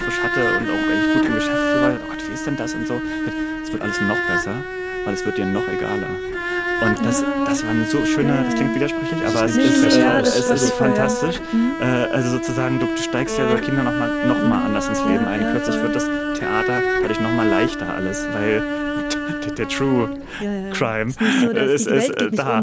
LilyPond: \new Staff \with { instrumentName = "cello" } { \time 4/4 \tempo 4 = 95 f'4 dis'4 d'4 dis'4~ | dis'2 f'4 fis'4~ | fis'2 f'4 cis'4 | dis'4 e'2 dis'4 |
b2 e'2~ | e'4 a8 d'4. cis'4 | d'2 fis'4 e'4 | d'2. cis'4 | }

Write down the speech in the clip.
frisch hatte und auch eigentlich gut im Geschäft so war. Oh Gott, wie ist denn das und so? Das wird alles noch besser, weil es wird dir noch egaler. Und das, ah. das waren so schöne, ja, das klingt widersprüchlich, aber es, ist, nee, ja, es ist fantastisch. Mhm. Äh, also sozusagen, du, du, steigst ja über Kinder nochmal noch mal mhm. anders ins Leben ja, ein. Plötzlich voll. wird das Theater dadurch nochmal leichter alles, weil der, True Crime ist, nicht so, ist, ist da.